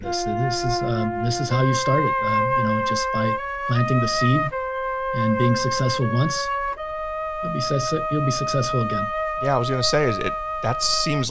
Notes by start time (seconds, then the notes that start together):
0.03 F4
1.50 C5
3.38 C#5
3.74 D#5
4.51 C5
6.00 C#5
6.76 D#5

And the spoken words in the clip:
this. This is um, this is how you started. Uh, you know, just by planting the seed and being successful once, you'll be you'll be successful again. Yeah, I was going to say is it that seems